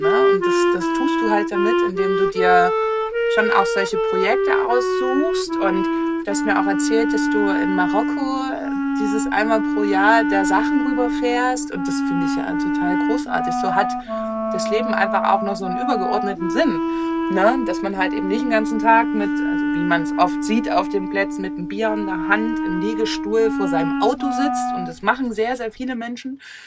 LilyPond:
\new Staff \with { instrumentName = "clarinet" } { \time 4/4 \tempo 4 = 77 g'8 f'8 e'4 f'8 g'8 a'4 | ais'4 a'8 g'8 fis'4 e'4 | d'2. cis'4 | d'2. cis'4 |
d'4 b4 a2 | b4 e'2 d'4~ | d'1 | dis'2 cis'4 b4 | }